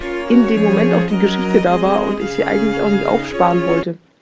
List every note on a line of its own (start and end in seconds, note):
0.00 0.53 A#3
0.00 1.63 C#4
0.00 0.26 F4
0.00 1.08 C#5
0.28 0.54 F#4
0.54 1.10 F3
0.54 1.10 G#4
1.08 1.63 F#3
1.08 1.66 A#4
1.08 2.18 D#5
1.63 2.18 G#3
1.63 2.18 C4
1.63 3.83 G#4
2.19 3.30 C#3
2.19 3.02 C#4
2.19 3.30 F5
3.04 3.32 D#4
3.32 3.83 C#4
3.32 3.83 F4
3.32 3.83 C#5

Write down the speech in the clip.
in dem Moment auch die Geschichte da war und ich sie eigentlich auch nicht aufsparen wollte.